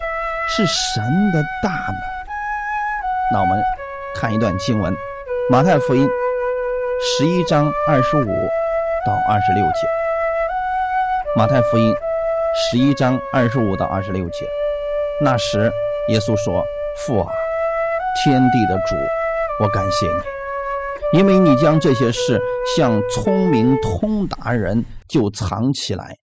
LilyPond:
\new Staff \with { instrumentName = "flute" } { \time 4/4 \tempo 4 = 80 e''4 fis''2 gis''4 | fis''4 cis''2 b'4~ | b'2 d''4 e''4 | fis''4 e''4 fis''4 d''4 |
e''4 cis''2 d''4~ | d''2. e''4 | fis''4 e''4 d''4 cis''4 | d''4 cis''8 b'4. a'4 | }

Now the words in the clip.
是神的大能。那我们看一段经文，《马太福音》十一章二十五到二十六节，《马太福音》十一章二十五到二十六节。那时，耶稣说：“父啊，天地的主，我感谢你。”因为你将这些事向聪明通达人就藏起来，